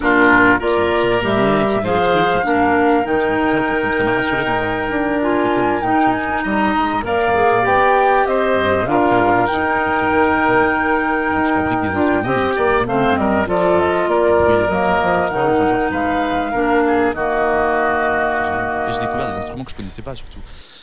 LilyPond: <<
  \new Staff \with { instrumentName = "flute" } { \time 4/4 \tempo 4 = 98 ais'4 d''4 e''4 f''4~ | f''4 g''2.~ | g''8 gis''4 g''8 gis''8 ais''4 f''8~ | f''8 g''4 dis''4 f''4 g''8~ |
g''1~ | g''4 f''8 dis''8 d''8 dis''8 d''4 | dis''4 fis''4 f''2 | dis''1 | }
  \new Staff \with { instrumentName = "oboe" } { \time 4/4 f'4 ais'2 c''4 | ais'1~ | ais'2~ ais'8 dis''4 d''8~ | d''4. c''4 ais'4.~ |
ais'1 | dis''8 d''8 c''8 ais'8 a'4 ais'4~ | ais'2 b'4 ais'8 gis'8 | fis'1 | }
  \new Staff \with { instrumentName = "clarinet" } { \time 4/4 d'4 f'4 g'4 gis'4 | d'4 dis'2.~ | dis'8 f'4 dis'2 ais'8 | gis'8 g'2 f'4 dis'8~ |
dis'2.~ dis'8 f'8 | g'4 c'4 f'2 | ais4 dis'2 d'4 | ais1 | }
  \new Staff \with { instrumentName = "bassoon" } { \time 4/4 ais,4 ais4 g4 f4 | ais4 dis2 dis'4 | d'4. dis'4 g8 gis8 ais8~ | ais8 b4 c'4 d'4 dis'8~ |
dis'8 dis2 dis'4 d'8 | c'8 ais8 a8 g8 f4 ais4 | fis8 f8 dis4 gis4 ais4 | dis1 | }
>>